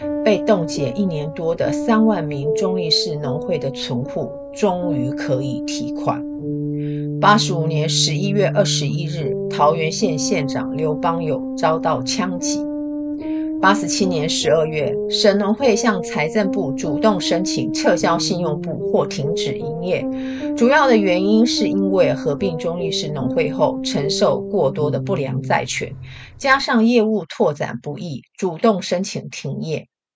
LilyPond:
\new Staff \with { instrumentName = "tuba" } { \time 4/4 \tempo 4 = 75 d'4 cis'4 d'4 a4 | b4 cis'4 d'2 | d2.~ d8 g8~ | g8 c'2. d'8~ |
d'8 dis'8 d'8 c'8 ais8 gis4 ais8~ | ais8 c'8 d'8 dis'4 dis8 f8 g8 | gis8 ais8 c'8 d'8 dis'4 d'8 c'8 | b8 g8 c'4 g4 c4 | }